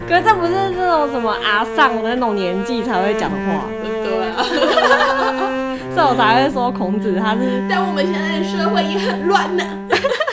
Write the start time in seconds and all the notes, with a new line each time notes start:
0.00 A#2
0.74 A#3
1.45 A3
2.18 A#3
2.88 A3
3.27 G3
3.60 A3
4.33 B3
5.06 C4
5.79 C3
6.50 G3